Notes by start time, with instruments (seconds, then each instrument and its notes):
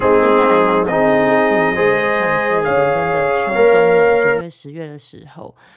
0.00 tuba G#3, trombone C4, horn D#4, trumpet G#4
0.86 tuba C4, trombone D#4, horn G#4, trumpet D#5
1.74 tuba G#3, trombone G#4, horn C5
2.64 tuba C#4, horn C#5, trumpet F5
3.54 tuba A#3, trombone A#4